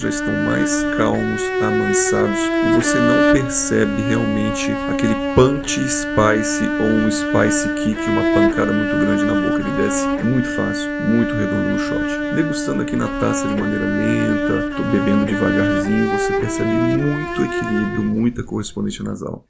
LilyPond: \new Staff \with { instrumentName = "cello" } { \time 4/4 \tempo 4 = 106 d'2 fis'2 | e'4 d'4 cis'2~ | cis'2 d'2~ | d'2 e'4 d'4~ |
d'4 cis'4 d'2~ | d'2. cis'4 | d'2 cis'4 d'4 | g'4 e'4 f'2 | }